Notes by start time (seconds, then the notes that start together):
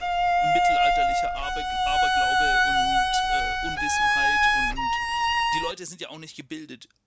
0.00 F5
1.41 F#5
3.76 G#5
4.76 A#5